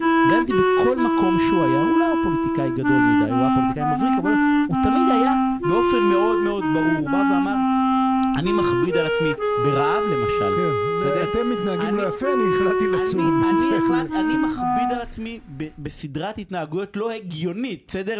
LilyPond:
\new Staff \with { instrumentName = "clarinet" } { \time 4/4 \tempo 4 = 128 e'4 fis'4 e'2~ | e'2 d'4 c'4 | b8 c'8 d'4 c'2 | f'2 dis'4 cis'4 |
c'2 f'4 ais'4 | gis'1~ | gis'2 fis'2 | e'2 dis'4 b4 | }